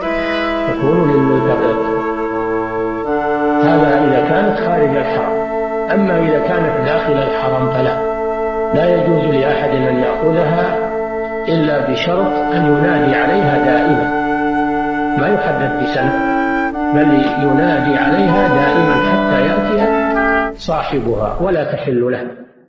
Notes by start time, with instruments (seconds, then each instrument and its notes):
0.00 bassoon G#3, clarinet E4, oboe B4, flute E5
0.76 bassoon A3, oboe A4, flute C#5
2.29 bassoon A2
3.03 bassoon D3, clarinet D4, flute F#5
4.55 bassoon A3, clarinet C#4, flute E5
12.16 bassoon D3, clarinet D4, flute F#5
15.21 bassoon D4
15.95 bassoon C#4, clarinet E4, flute G5
16.71 bassoon D4, clarinet D4, flute F#5
17.87 bassoon C#4
18.24 bassoon B3, oboe B4
18.63 bassoon A3
19.00 bassoon G3, flute E5
19.75 bassoon A3, clarinet C#4, oboe A4
20.14 oboe G4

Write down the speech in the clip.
تكون للملتقط. هذا إذا كانت خارج الحرم. أما إذا كانت داخل الحرم فلا. لا يجوز لأحد أن يأخذها إلا بشرط أن ينادي عليها دائما. ما يحدث بسنة بل ينادي عليها دائما حتى يأتي صاحبها ولا تحل له.